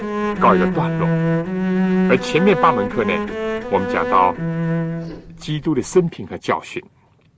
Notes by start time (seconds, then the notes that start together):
0.00 G#3
0.37 F#3
0.72 E3
1.45 F#3
2.18 B3
2.91 G#3
3.29 A3
3.61 B3
4.37 E3